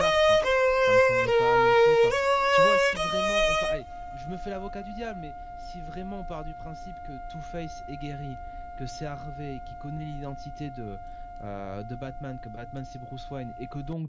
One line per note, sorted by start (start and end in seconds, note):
0.00 0.42 D#5
0.43 1.26 C5
1.26 2.10 A#4
2.10 2.95 C#5
2.96 3.78 D#5
3.78 13.92 F5